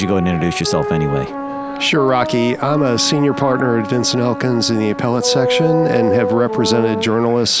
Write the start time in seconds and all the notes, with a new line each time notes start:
0.00 F#4
0.63 G#4
1.28 C#4
1.92 D#4
2.56 C#4
5.18 B3
6.45 A3